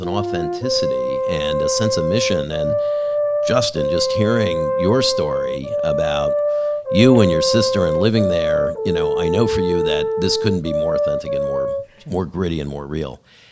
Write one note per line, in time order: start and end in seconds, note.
0.00 0.61 F4
0.61 2.48 C5
2.49 3.74 D5
3.74 5.62 C5
5.62 6.85 D5
6.85 8.10 C5
8.14 8.75 D5
8.75 10.62 A4
10.64 11.24 D5
11.24 11.86 C#5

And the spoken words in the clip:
an authenticity and a sense of mission. And Justin, just hearing your story about you and your sister and living there, you know, I know for you that this couldn't be more authentic and more more gritty and more real.